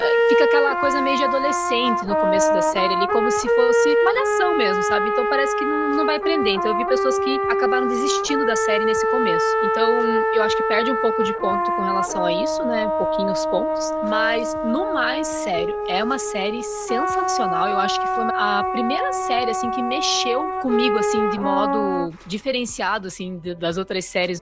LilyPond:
\new Staff \with { instrumentName = "trombone" } { \time 4/4 \tempo 4 = 87 ais'4 f'2 dis'4 | f'8 gis'8 ais'4 gis'2~ | gis'4 g'8 f'8 g'2 | a'1~ |
a'8 f'4 dis'2~ dis'8~ | dis'2~ dis'8 gis'4.~ | gis'8 fis'2.~ fis'8~ | fis'2 gis'4 cis'4 | }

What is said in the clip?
Fica aquela coisa meio de adolescente no começo da série ali, como se fosse malhação mesmo, sabe? Então parece que não, não vai prender. Então eu vi pessoas que acabaram desistindo da série nesse começo. Então eu acho que perde um pouco de ponto com relação a isso, né? Pouquinhos pontos. Mas no mais, sério, é uma série sensacional. Eu acho que foi a primeira série, assim, que mexeu mexeu comigo, assim, de modo diferenciado, assim, das outras séries.